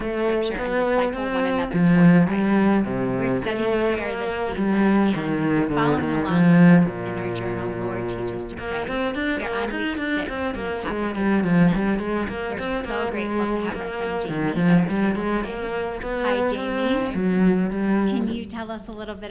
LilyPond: \new Staff \with { instrumentName = "cello" } { \time 4/4 \tempo 4 = 105 a4 b4 c'4 f4 | g4 c4 a4 ais4 | g4 dis4 d8 dis8 f4 | ais,2. ais8 c'8 |
d'8 ais8 dis'8 d'8 c'8 ais8 gis8 g8 | f8 g8 gis8 ais8 c'8 ais8 gis4 | ais4 dis8 f8 g8 gis8 ais4 | b4 c'4 fis4 g4 | }